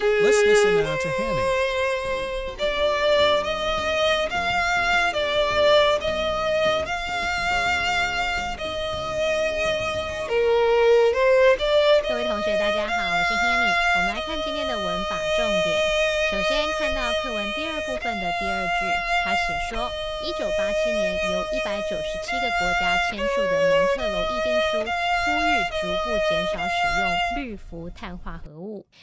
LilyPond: \new Staff \with { instrumentName = "violin" } { \time 4/4 \tempo 4 = 70 gis'4 c''2 d''4 | dis''4 f''4 d''4 dis''4 | f''2 dis''2 | ais'4 c''8 d''8 dis''4 f''4~ |
f''8 dis''2.~ dis''8~ | dis''4 f''2 dis''4~ | dis''2 f''4 cis''4 | dis''4 f''4 dis''4 f''4 | }